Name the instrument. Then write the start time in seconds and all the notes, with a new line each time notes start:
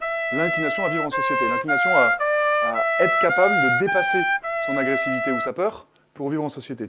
trumpet
0.00 E5
1.11 C5
1.67 F5
2.18 D5
2.73 E5
3.28 F5
3.85 G5
4.42 E5